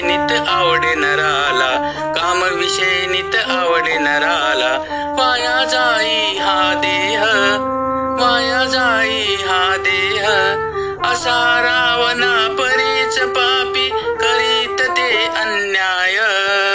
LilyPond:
\new Staff \with { instrumentName = "trombone" } { \time 4/4 \tempo 4 = 123 d'4 f'4 g'4 f'8 d'8 | dis'8 f'8 g'2 c'8 f'8 | d'4 dis'4 d'4 dis'4~ | dis'4 d'2 c'4~ |
c'2. g'4~ | g'4 a'4 g'8 f'8 e'4~ | e'4 g'4 a'4 g'4~ | g'8 a'16 ais'16 a'4 g'8 f'8 e'4 | }